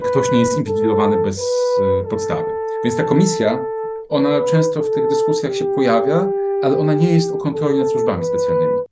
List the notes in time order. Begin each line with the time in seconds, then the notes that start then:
0.00 B4
0.66 A4
1.37 B4
2.04 A4
4.10 B4
4.76 A4
5.44 G4
7.51 A4
8.16 B4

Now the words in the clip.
ktoś nie jest inwigilowany bez e, podstawy. Więc ta komisja, ona często w tych dyskusjach się pojawia, ale ona nie jest o kontroli nad służbami specjalnymi.